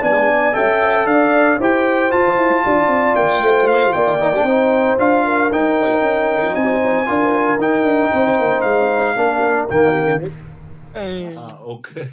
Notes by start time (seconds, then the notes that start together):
0.00 B3 D4 D5 G#5
0.52 C#4 A4 E5 G5
1.05 D4 D5 F5
1.59 E4 G4 C5 G5
2.11 F4 A5
2.36 E4
2.64 D4 D5
2.87 C4
3.15 A#3 G5
3.41 A3 C5
3.67 F5
3.92 A#3 D5 G5
4.19 D#4
4.35 D4
4.43 C4 D#4 C5
4.97 D4 F4 F5
5.24 A#4
5.51 D#4 G5
6.01 C#4
6.54 C4 C5 G#5
7.06 D4 F4 A#4
7.58 D#4 G5
7.83 D4
8.10 C4 C5
8.38 A#3
8.61 G#3 F5
9.16 A#3 D4 A#4
9.69 D#3 A#3 G5